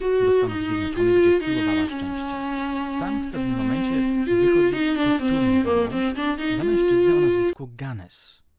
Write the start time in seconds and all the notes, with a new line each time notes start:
0.00 F#4
0.47 D#4
0.96 F4
1.40 D#4
1.89 C#4
3.34 C4
4.26 F4
4.72 D#4
4.96 D4
5.19 C4
5.64 A#3
5.91 C4
6.15 D4
6.38 D#4
6.60 F4